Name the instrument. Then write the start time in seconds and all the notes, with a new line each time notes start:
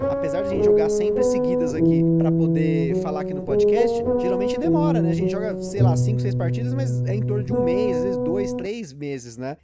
tuba
0.00 C#4
0.57 G#3
1.15 B3
1.77 E3
2.88 F#3
3.48 G#3
3.75 A#3
4.05 B3
4.63 E3
5.19 F#3
5.78 B2
7.50 B3